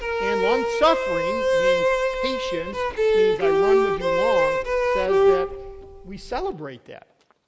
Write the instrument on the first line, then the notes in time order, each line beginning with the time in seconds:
violin
0.00 A#4
0.84 C5
2.72 B4
2.96 A4
3.40 G4
4.00 C5
4.64 B4
5.07 G4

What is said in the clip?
And long suffering means patience, means I run with you long, says that we celebrate that.